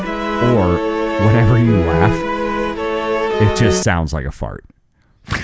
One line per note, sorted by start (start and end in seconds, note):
0.00 0.60 G#3
0.00 3.29 E4
0.00 0.55 B4
0.00 0.56 E5
0.55 1.66 A3
0.55 1.64 A4
0.55 1.65 C#5
1.65 2.20 E3
1.65 2.20 G#4
1.65 2.75 B4
2.21 2.75 G#3
2.21 2.75 B4
2.75 3.29 A3
2.75 3.83 A4
2.75 3.30 C#5
3.29 3.56 G#3
3.29 3.83 F#4
3.29 3.83 D#5
3.56 3.83 F#3